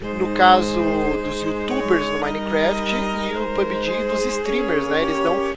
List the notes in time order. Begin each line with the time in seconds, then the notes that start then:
0.01 G#2 D#4 G#4 C5
1.12 G#3
1.68 C#5
2.22 G3 A#4 D#5
3.34 G#3 C5
3.86 G#4
4.44 A#3 C#4 C#5
4.99 G4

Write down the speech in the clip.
no caso dos youtubers no Minecraft e o PUBG dos streamers, né? Eles dão